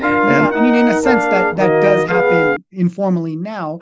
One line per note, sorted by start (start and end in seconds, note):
0.00 0.50 D4
0.00 0.54 F4
0.00 1.28 A#4
0.00 0.50 F5
0.50 1.02 D#4
0.50 1.03 D#4
0.50 1.02 F#5
1.03 1.56 A#3
1.03 1.54 D4
1.03 1.56 F5
1.28 1.54 G#4
1.55 2.07 D#3
1.55 2.07 A#3
1.55 2.07 F#4
1.55 2.08 D#5
2.07 2.56 G#3
2.07 2.56 B3
2.07 2.56 G#4
2.07 2.56 F5